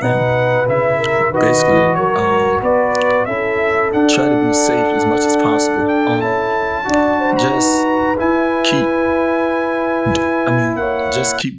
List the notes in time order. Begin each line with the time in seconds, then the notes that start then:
0.00 B2 D#4 B4 F#5
0.67 C#3 E4 E5
0.98 A#4
1.29 D#3 F#4 B4 D#5
1.67 E3
1.94 F#3 A#4 C#5
2.61 B3 B4 D5
3.25 C#4 E4 A4 E5
3.92 D4 F#5
5.88 G5
6.20 C#4 E4 A5
6.84 D4 F#4 D5
7.19 C5
7.35 A#5
7.49 D#4 B4
8.17 E4 G#5
10.75 A#3 C#5 F#5